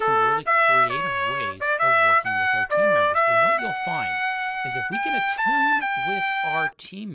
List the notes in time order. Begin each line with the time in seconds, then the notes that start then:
0.00 A4
0.45 E5
0.89 C#5
1.60 D5
1.78 E5
2.24 F#5
2.70 D5
3.14 E5
3.58 F#5
4.92 G5
5.37 A5
5.81 G5